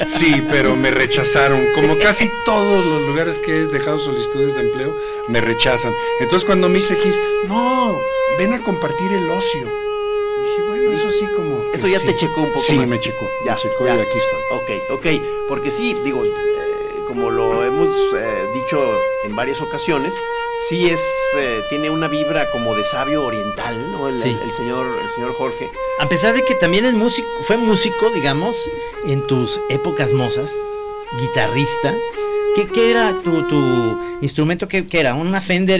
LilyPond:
\new Staff \with { instrumentName = "violin" } { \time 4/4 \tempo 4 = 56 dis'4 gis'4 ais'4 gis'4~ | gis'4 ais'4 gis'4 c''4 | ais'4 gis'2 ais'4 | c''2 gis'2 |
g'4 c''4 ais'4. c''8 | d''2 ais'2 | c''4 ais'2 gis'4~ | gis'4 ais'4 gis'8 fis'8 f'4 | }